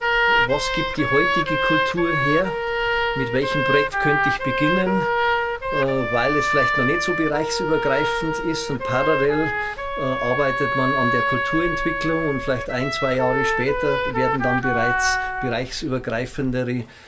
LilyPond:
\new Staff \with { instrumentName = "oboe" } { \time 4/4 \tempo 4 = 123 ais'4 c''4 cis''4 c''4 | cis''4 ais'2 c''4 | g'4 c''4 ais'4. c''8 | d''2. ais'4~ |
ais'2 c''4 gis'4 | cis''1~ | cis''2 e''4 a'4 | b'4 a'8 g'8 fis'2 | }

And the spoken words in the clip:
Was gibt die heutige Kultur her? Mit welchem Projekt könnte ich beginnen? Äh, weil es vielleicht noch nicht so bereichsübergreifend ist und parallel äh, arbeitet man an der Kulturentwicklung und vielleicht ein, zwei Jahre später werden dann bereits bereichsübergreifendere